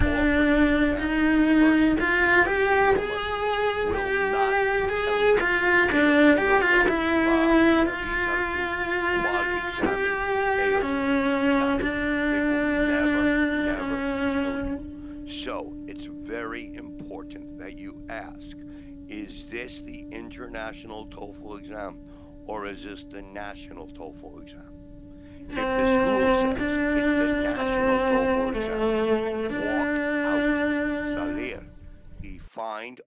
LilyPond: \new Staff \with { instrumentName = "cello" } { \time 4/4 \tempo 4 = 61 d'4 dis'4 f'8 g'8 gis'4 | g'4 gis'8 f'8 d'8 g'16 f'16 e'4 | f'2 g'4 cis'4 | d'2 cis'4 d'4~ |
d'1~ | d'1~ | d'2 c'4 d'4 | c'4 a4 d'2 | }